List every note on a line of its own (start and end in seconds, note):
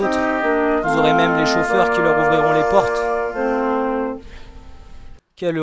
0.00 0.42 C4
0.00 0.41 D#4
0.00 0.81 G4
0.00 0.83 D#5
0.41 0.83 A#3
0.41 0.82 D4
0.81 1.67 A3
0.81 1.65 C4
0.81 4.14 F4
0.81 1.25 F5
1.26 1.67 D#5
1.65 3.32 A#3
1.65 3.33 A#3
1.65 3.34 D5
3.33 4.16 A3
3.33 4.19 C4
3.33 4.18 C5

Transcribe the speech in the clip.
autres. Vous aurez même les chauffeurs qui leur ouvriront les portes. Quelle